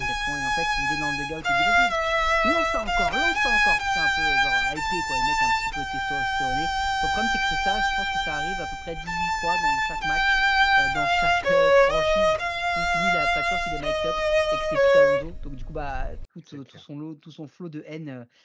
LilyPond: \new Staff \with { instrumentName = "violin" } { \time 4/4 \tempo 4 = 126 gis''2. f''4 | e''2 f''8 g''8 gis''4 | g''2 a''2 | g''1~ |
g''2. a''4~ | a''4 g''2 f''4 | cis''4 dis''4 f''2~ | f''4 dis''2 cis''4 | }